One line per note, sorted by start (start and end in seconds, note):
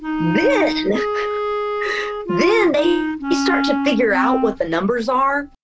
0.00 0.91 D#4
0.91 2.25 G#4
2.25 2.70 F4
2.72 3.18 D#4
3.18 4.08 C#4
4.08 4.53 C4